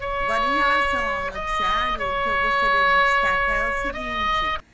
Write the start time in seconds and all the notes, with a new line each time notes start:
0.00 C#5
1.34 D#5
1.98 C#5
3.93 D#5